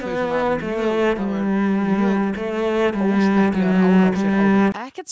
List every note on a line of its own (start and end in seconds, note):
0.00 0.59 B3
0.60 1.16 A3
1.16 2.34 G3
2.35 2.94 A3
2.94 3.52 G3
3.53 4.12 F#3
4.15 4.72 G3